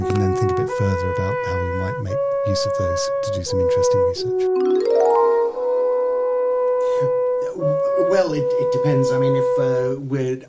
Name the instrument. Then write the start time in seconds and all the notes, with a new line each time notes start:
horn
0.00 F#4
0.67 B4
2.06 C#5
3.46 B4
4.16 F#4
4.83 A#4
5.53 B4
7.57 C#5
8.27 B4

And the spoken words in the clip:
we can then think a bit further about how we might make use of those to do some interesting research. Well, it, it depends. I mean, if uh, we're